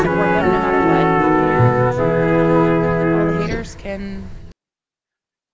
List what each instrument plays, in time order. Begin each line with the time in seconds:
0.00 tuba F3, cello C#4, flute G#4, trumpet B4
0.40 tuba F#3, flute F#4, trumpet A4
0.80 tuba E3
1.16 tuba D#3, cello B3
1.58 tuba B2
1.96 tuba E3, flute E4, trumpet G#4